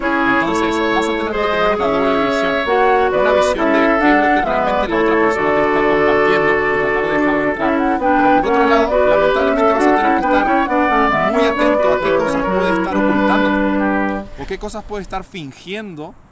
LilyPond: <<
  \new Staff \with { instrumentName = "flute" } { \time 4/4 \tempo 4 = 135 cis''2. dis''4 | e''2 fis''4 d''4 | e''4 fis''4 e''8 d''8 cis''4 | d''1~ |
d''4 e''8 fis''8 g''4 fis''8 e''8 | d''4 e''4 fis''4 g''4 | fis''4 e''4 d''4 cis''4~ | cis''4 b'2. | }
  \new Staff \with { instrumentName = "oboe" } { \time 4/4 gis'4 cis''2 c''4 | cis''2. b'4 | a'2 b'4 a'4~ | a'1~ |
a'2 b'4 cis''4 | b'4. a'4. b'8 cis''8 | d''4. cis''4 b'4 ais'16 gis'16 | ais'4 b'2 g'4 | }
  \new Staff \with { instrumentName = "clarinet" } { \time 4/4 e'2. gis'4~ | gis'2 fis'2 | e'4 d'4 b4 e'4 | fis'1~ |
fis'4 e'4 d'4 cis'4 | fis'8 g'4 a'8 fis'8 e'8 d'8 e'8 | d'8 cis'8 b8 cis'8 d'8 fis'8 g'8 cis'8 | fis'8 e'8 d'2. | }
  \new Staff \with { instrumentName = "bassoon" } { \time 4/4 cis'4 a2 gis4 | cis'2 ais4 b4 | cis'4 d'4 gis4 a4 | d1 |
d'4 cis'4 b4 ais4 | b4 cis'4 d'8 cis'8 b8 cis'8 | b8 a8 gis8 ais8 b4 e4 | fis4 g2. | }
>>